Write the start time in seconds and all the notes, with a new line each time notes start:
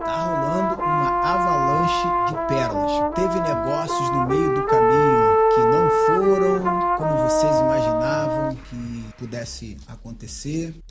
0.00 E4
0.79 F4
2.33 E4
2.72 D4
3.11 E4
3.87 F4
4.29 G4
4.67 A4
6.21 G4
6.64 F4
7.00 D#4